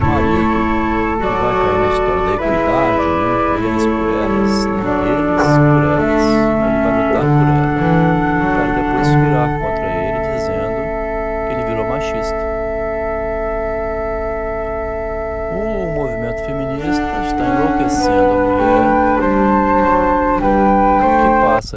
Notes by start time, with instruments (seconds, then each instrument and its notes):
0.00 double bass A3, clarinet E4, flute A4 C#5
1.18 double bass F#3, clarinet F#4, flute D5
2.37 clarinet E4, flute B4 E5
2.44 double bass G#3
2.98 flute D5
3.60 double bass A3, flute A4 C#5
4.20 double bass G3
4.79 double bass F#3, clarinet D4, flute D5
5.42 double bass D3
5.97 double bass A3, flute E5
6.58 clarinet C#4
7.18 double bass D3, clarinet D4, flute F#5
7.79 double bass E3
8.39 double bass F#3
9.00 double bass D3
9.59 double bass A3, clarinet C#4, flute E5
16.78 double bass D4, flute F#5
16.84 clarinet D4
17.40 double bass C#4
17.98 double bass B3, flute B4
18.57 double bass A3, flute G5
19.20 double bass G3, flute C5 A5
19.79 double bass F#3
20.39 double bass G3, flute B4 G5
21.00 double bass A3, flute C5